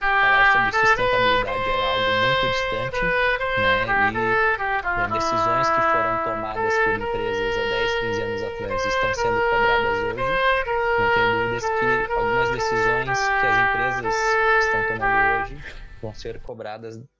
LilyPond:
\new Staff \with { instrumentName = "oboe" } { \time 4/4 \tempo 4 = 124 g'4. a'8 b'4 c''4~ | c''2 b'4 c''4 | g'8 a'4 g'8 f'8 e'4.~ | e'4. a'4 ais'4.~ |
ais'2 c''4 ais'4~ | ais'4 c''4 ais'2 | a'4 ais'4 a'4 g'4~ | g'4 a'2 g'4 | }